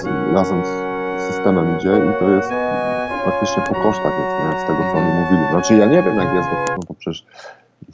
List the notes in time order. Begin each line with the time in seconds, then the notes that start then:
0.00 F#3 C#4 A#4 F#5
1.86 A#3 F#4 C#5
2.48 B3 D#5 G#5
3.09 C#4 F4 C#5
3.72 F#3 F#4 A#5
4.94 A5
5.56 C#4 G#5
6.18 C#3 F4
6.47 B4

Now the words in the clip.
razem z systemem idzie i to jest praktycznie po kosztach jest, nie, z tego co Mhm. oni mówili. Znaczy ja nie wiem jak jest do kupna, bo przecież